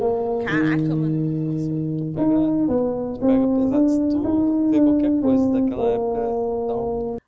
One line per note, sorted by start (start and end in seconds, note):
0.00 0.48 A#3
0.48 2.15 D#3
2.17 2.68 D#4
2.68 3.19 B3
3.21 3.71 C4
3.71 4.22 D4
4.24 4.73 D#4
4.73 5.22 D4
5.22 5.73 C4
5.77 7.18 A#3